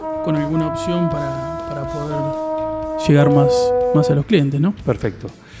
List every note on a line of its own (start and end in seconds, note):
0.00 0.52 D#4
0.52 2.08 E4
2.08 3.13 D#4
3.13 4.18 B3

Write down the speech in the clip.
con alguna opción para, para poder llegar más, más a los clientes, ¿no? Perfecto.